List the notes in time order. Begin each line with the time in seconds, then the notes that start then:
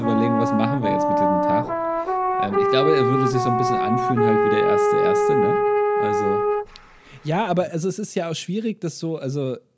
0.00 C#4
0.81 D4
1.67 E4
2.06 F#4
2.52 G4
3.33 F#4
4.16 G#4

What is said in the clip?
und überlegen, was machen wir jetzt mit diesem Tag. Ähm, ich glaube, er würde sich so ein bisschen anfühlen, halt wie der erste Erste, ne? Also. Ja, aber also es ist ja auch schwierig, das so, also